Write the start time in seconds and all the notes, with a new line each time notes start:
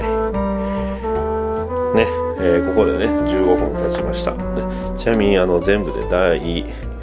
0.00 A3
0.31 G3
1.01 A3
1.67 B3
2.35 C#4
3.02 D4
3.72 F3
4.36 F#3
5.04 C#3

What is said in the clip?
いね、えーここでね15分経ちました、ね、ちなみにあの全部で第